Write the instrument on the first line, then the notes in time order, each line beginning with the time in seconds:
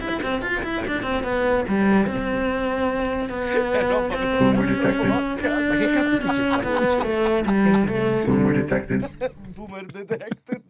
cello
0.00 E4
0.22 C4
0.41 F4
0.63 E4
0.87 D4
1.02 C4
1.23 B3
1.68 G3
2.06 C4
3.29 B3
4.13 C4
4.55 C#4
5.40 D4
6.21 C#4
6.63 B3
7.03 A3
7.45 G3
7.88 A3
8.28 D3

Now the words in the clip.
Lasciamo perdere la cronologia di Matteo. È roba per un Boomer altro detected. podcast. Ma che cazzo dice sta voce? Senti bene. Boomer detected. Boomer detected.